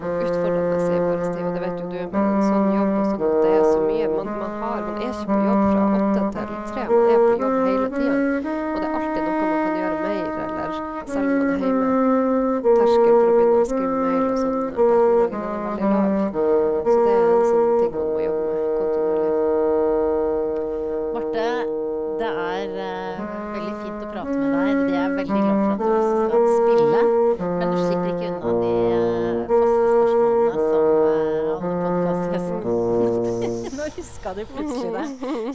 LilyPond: \new Staff \with { instrumentName = "bassoon" } { \time 4/4 \tempo 4 = 57 f2 g4 dis4 | gis4 g4 gis8 ais8 c'8 cis'8 | dis'2~ dis'8 cis'8 c'4 | ais4 c'4 ais8 gis8 g8 dis8 |
ais4 dis2.~ | dis2 gis4 cis'4 | g8 a8 ais4 f4 ais,4 | ais4 dis4 f4 ais,4 | }